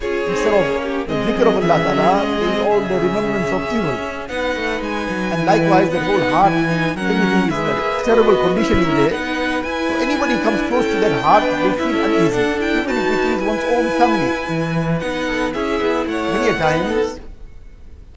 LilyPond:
<<
  \new Staff \with { instrumentName = "violin" } { \time 4/4 \tempo 4 = 112 cis''2 dis''4 e''4 | dis''4 e''2. | fis''4 gis''2 fis''4 | gis''4 fis''4 e''4 dis''4 |
e''4 fis''4 gis''2 | g''2 e''4 fis''8 g''8 | a''4 gis''2. | fis''4 e''4 fis''2 | }
  \new Staff \with { instrumentName = "violin" } { \time 4/4 gis'4. g'8 gis'2~ | gis'1 | b'1~ | b'4 ais'4 b'2~ |
b'8 ais'8 b'2. | a'4 b'4~ b'16 a'4.~ a'16 | b'1~ | b'8 a'8 gis'4 cis''4 b'8 a'8 | }
  \new Staff \with { instrumentName = "viola" } { \time 4/4 f'8 dis'8 cis'4 c'4 cis'4~ | cis'8 c'8 cis'2. | dis'2 e'4 dis'4 | e'8 dis'8 cis'4 gis'4 fis'4 |
e'4 dis'4 e'2~ | e'4 d'4 e'4 d'8 e'8 | fis'4 e'2. | dis'4 e'2 dis'4 | }
  \new Staff \with { instrumentName = "cello" } { \time 4/4 cis'8 c'8 ais4 gis8 fis8 e8 fis8 | gis4 cis2 cis'4 | b8 a8 gis8 fis8 e4 b4 | e4 fis4 gis8 ais8 b4 |
cis'4 b4 e'4 d'4 | cis'4 b4 cis'4 d'4 | dis'4 e'2 e4 | b4 cis'8 b8 a4 b4 | }
>>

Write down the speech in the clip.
instead of the dhikr of Allah Ta'ala, there is all the remembrance of evil. And likewise, that whole heart, everything is in a terrible condition in there. So anybody comes close to that heart, they feel uneasy, even if it is one's own family. Many a times,